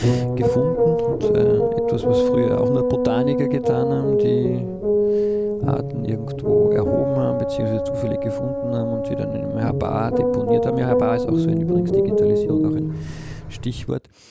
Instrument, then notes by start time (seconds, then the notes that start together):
tuba
0.02 B2
0.40 B3
0.76 A#3
1.21 G#3
1.59 A#3
2.02 B3
3.63 A#3
4.02 G#3
4.42 F#3
4.81 G#3
5.62 C#3
6.44 G#3
6.85 C#4
9.66 C#3
10.11 B3
10.46 A#3
10.87 B3
11.27 E3
11.67 F3
11.89 G3
12.08 G#3
12.45 D#3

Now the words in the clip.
gefunden und äh, etwas, was früher auch nur Botaniker getan haben, die Arten irgendwo erhoben haben, beziehungsweise zufällig gefunden haben und sie dann in einem Herbar deponiert haben. Ja, Herbar ist auch so ein übrigens Digitalisierung auch ein Stichwort.